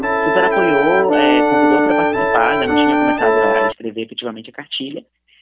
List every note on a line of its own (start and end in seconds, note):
0.00 1.06 C#4
0.00 1.08 E4
0.00 3.19 A4
0.00 0.51 A5
0.51 1.04 G5
1.07 2.13 D4
1.07 1.89 F#5
1.89 2.13 G5
2.13 2.68 C#4
2.13 2.66 E4
2.13 2.39 A5
2.41 2.67 G5
2.67 3.20 D4
2.67 3.18 D4
2.67 2.93 F#5
2.93 3.17 G5
3.17 3.71 A3
3.17 3.72 E4
3.17 3.72 C#5
3.17 3.70 A5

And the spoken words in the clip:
super apoiou, é, convidou para participar, ainda não tinha começado a escrever efetivamente a cartilha.